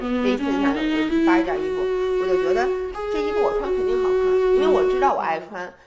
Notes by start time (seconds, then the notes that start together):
0.00 B3
0.39 C#4
0.75 D#4
1.09 E4
1.45 F#4
2.94 G#4
3.64 F#4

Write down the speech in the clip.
微信上有人发这件衣服，我就觉得这衣服我穿肯定好看，因为我知道我爱穿。